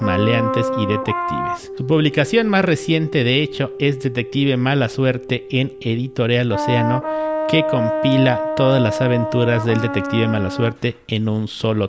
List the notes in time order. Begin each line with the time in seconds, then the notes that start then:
0.00 C4
1.08 F4
1.59 G4
6.49 D4
7.02 D#4
9.69 C#4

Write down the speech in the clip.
maleantes y detectives. Su publicación más reciente, de hecho, es Detective Mala Suerte en Editorial Océano que compila todas las aventuras del detective mala suerte en un solo